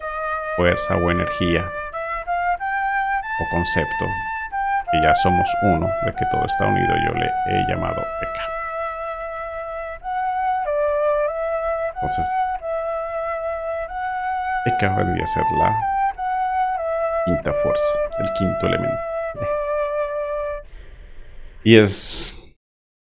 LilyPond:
\new Staff \with { instrumentName = "flute" } { \time 4/4 \tempo 4 = 93 dis''4 d''2 e''8 f''8 | g''4 a''2 g''8 f''8 | g''8 f''8 e''8 fis''8 g''4 fis''4 | e''2.~ e''8 fis''8~ |
fis''8 d''4 e''4 fis''4 e''8~ | e''4. fis''2 a''8~ | a''8 g''8 fis''4 e''4 d''4 | e''2 d''2 | }